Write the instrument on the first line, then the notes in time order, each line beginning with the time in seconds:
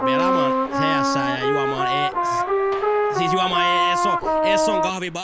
trombone
0.00 C4
0.69 C#4
1.40 G#4
1.76 F#4
2.14 F4
2.47 G4
2.81 G#4
3.15 F#4
3.52 F4
4.24 D#4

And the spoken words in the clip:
pelaamaan CS ja juomaan, e, siis juomaan e- Esson, Esson kahvi,